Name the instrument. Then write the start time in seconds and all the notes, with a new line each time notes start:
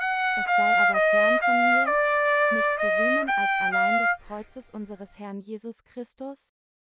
trumpet
0.00 F#5
0.47 F5
0.93 D#5
1.41 F5
1.85 D5
2.77 D#5
3.26 G5
3.72 F5